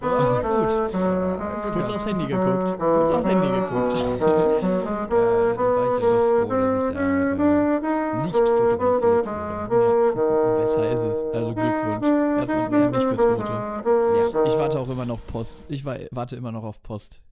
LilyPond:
\new Staff \with { instrumentName = "bassoon" } { \time 4/4 \tempo 4 = 130 b4 a4 fis4 gis4~ | gis4 fis4 e4 fis4 | b,4 dis4 fis8 gis8 ais4 | b4 ais4 c'4 cis'4 |
d'4 dis'4 ais4 b8 ais8 | gis4 ais4 dis2~ | dis4 dis'4 d'4 dis'8 d'8 | c'8 ais8 gis4 ais4 dis4 | }